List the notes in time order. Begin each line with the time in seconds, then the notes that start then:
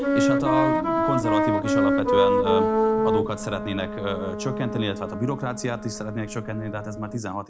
0.00 C#4
0.44 D#4
0.83 E4
1.22 D#4
1.62 C#4
2.04 B3
2.43 A3
3.22 G#3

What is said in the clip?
és hát a konzervatívok is alapvetően adókat szeretnének csökkenteni, illetve hát a bürokráciát is szeretnének csökkenteni, de hát ez már 16